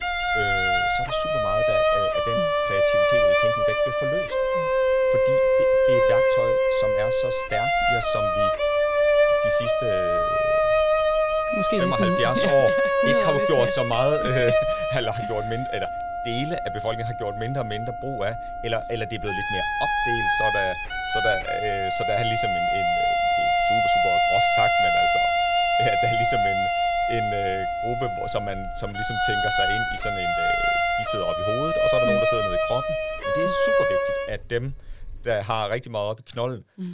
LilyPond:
\new Staff \with { instrumentName = "violin" } { \time 4/4 \tempo 4 = 56 f''4 dis''4 d''2 | c''2. f''8 dis''8 | d''4 dis''2 cis''4~ | cis''4 dis''4 f''2~ |
f''2 gis''4. fis''8 | f''1~ | f''2. fis''4 | f''4 dis''2 cis''4 | }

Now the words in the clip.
øh, så er der super meget der, øh, af den mm. kreativitet eller tænkning, der ikke bliver forløst. Mm. Fordi det, det er et værktøj, som er så stærkt i os, som vi de sidste øh, Måske 75 næsten, år ja, ikke har gjort ja. så meget, øh, eller har gjort mindre, eller dele af befolkningen har gjort mindre og mindre brug af, eller, eller det er blevet lidt mere opdelt, så der, så der, øh, så der er ligesom en, en, øh, det er super, super groft sagt, men altså, ja, der er ligesom en, en øh, gruppe, hvor, som, man, som ligesom tænker sig ind i sådan en, øh, de sidder op i hovedet, og så er der mm. nogen, der sidder nede i kroppen, men det er mm. super vigtigt, at dem, der har rigtig meget op i knolden, mm.